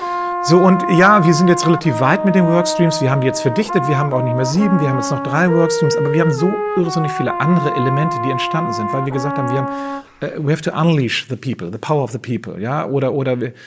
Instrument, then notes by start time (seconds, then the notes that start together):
trombone
0.00 F4
1.82 D#4
3.67 F4
4.09 D#4
4.57 C#4
5.47 A#4
6.37 G#4
6.83 F#4
7.26 F4
9.13 C#4